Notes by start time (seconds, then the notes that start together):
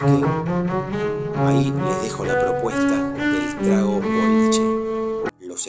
0.01 C#3
0.24 D#3
0.47 F3
0.68 F#3
0.91 G#3
1.35 C#3
1.78 F#3
2.27 B3
2.70 C#4
3.18 D4
3.57 G3
4.03 A3